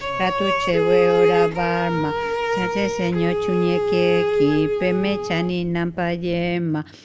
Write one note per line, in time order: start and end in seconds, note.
0.00 0.72 C#5
0.72 1.51 G#4
1.54 3.12 A#4
3.13 5.50 G#4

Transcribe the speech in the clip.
ratuche we ora barma, chase señor chuñequeki, peme chani nampayema,